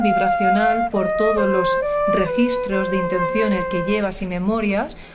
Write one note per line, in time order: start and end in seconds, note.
0.00 0.90 F5
0.92 1.37 D#5
1.37 1.82 C5
1.82 2.25 D5
2.25 2.69 B4
2.70 4.04 C5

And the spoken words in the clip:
vibracional por todos los registros de intenciones que llevas y memorias,